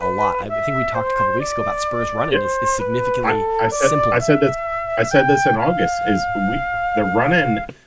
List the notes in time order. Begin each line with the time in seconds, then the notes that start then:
0.00 B4
0.49 E5
0.94 C5
1.39 D5
2.33 C5
2.78 B4
3.26 A4
3.71 D5
4.19 E5
5.10 G5
5.58 F5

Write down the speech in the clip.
a lot. I think we talked a couple weeks ago about Spurs running is, is significantly I, I said simpler. I said this I said this in August is we the run in